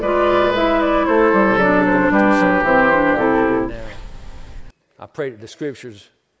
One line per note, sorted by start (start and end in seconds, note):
0.00 1.07 G#3
0.00 0.54 F4
0.00 1.07 B4
0.00 0.53 D5
0.54 1.59 E4
0.54 0.80 E5
0.80 1.05 D5
1.05 1.33 A3
1.05 2.13 A4
1.05 1.58 C5
1.33 1.57 G3
1.57 2.09 F#3
1.57 2.65 D4
1.57 1.84 D5
1.85 2.12 C5
2.10 2.36 G3
2.10 3.71 G4
2.10 2.65 B4
2.40 2.62 F#3
2.62 3.15 E3
2.62 2.92 C4
2.62 3.17 C5
2.93 3.18 D4
3.16 3.69 C3
3.16 3.71 E4
3.16 3.69 A4